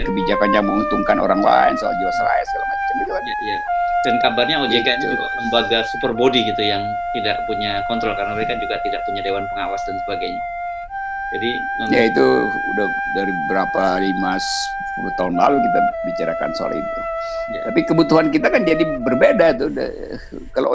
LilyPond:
\new Staff \with { instrumentName = "flute" } { \time 4/4 \tempo 4 = 98 ais'8 c''8 d''4 dis''4 f''4 | g''4 gis''4 f''4 g''4~ | g''2 f''2~ | f''1~ |
f''4.~ f''16 g''2~ g''16~ | g''1~ | g''4 f''4 e''2~ | e''2 dis''4 e''4 | }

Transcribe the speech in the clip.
ya? kebijakan yang menguntungkan orang lain soal jiwasraya segala macam itu kan. Ya, ya. Dan kabarnya OJK itu. ini juga lembaga super body gitu yang tidak punya kontrol karena mereka juga tidak punya dewan pengawas dan sebagainya. Jadi ya itu udah dari berapa lima sepuluh tahun lalu kita bicarakan soal itu. Ya. Tapi kebutuhan kita kan jadi berbeda tuh. Kalau